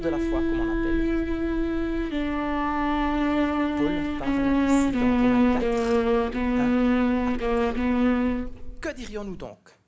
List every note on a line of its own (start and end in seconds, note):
0.00 2.10 E4
2.10 4.22 D4
4.23 4.93 C#4
4.93 5.61 B3
5.61 6.31 A#3
6.33 7.39 B3
7.39 7.75 A#3
7.76 8.46 B3